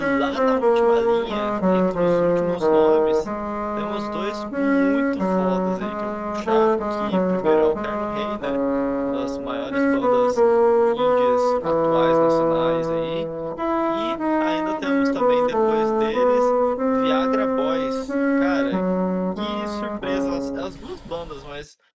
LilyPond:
\new Staff \with { instrumentName = "bassoon" } { \time 4/4 \tempo 4 = 93 cis'8 c'8 ais4 gis8 fis8 f4 | dis4 gis2 cis'4 | fis4 gis4 a8 gis8 fis8 dis8 | gis4 cis2 cis'8 b8 |
ais4 b4 e2~ | e4 e'4 dis'4 cis'8 b8 | a4 b4 c'2 | cis'4 fis4 gis4 cis4 | }